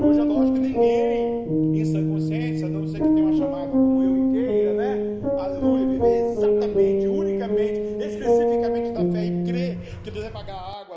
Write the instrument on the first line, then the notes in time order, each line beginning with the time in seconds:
tuba
0.00 D4
0.34 C4
0.75 A#3
1.46 D#3
3.00 D#4
3.38 C#4
3.72 C4
4.46 G#3
5.23 C#4
5.61 C4
5.99 A#3
6.35 G#3
6.73 G3
7.47 G#3
8.24 A#3
8.96 F3